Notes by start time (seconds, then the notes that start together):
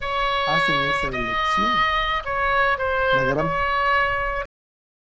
0.00 C#5
1.12 D#5
2.24 C#5
2.78 C5
3.37 C#5